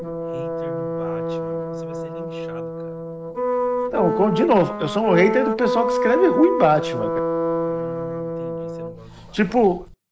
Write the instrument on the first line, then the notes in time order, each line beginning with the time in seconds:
bassoon
0.00 E3
3.33 B3
3.92 A3
4.49 G#3
5.01 A3
5.57 B3
6.71 E3